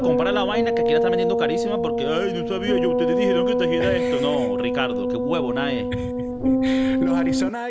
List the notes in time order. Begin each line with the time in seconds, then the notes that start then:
0.00 B3
0.52 A#3
2.66 B3
6.42 C4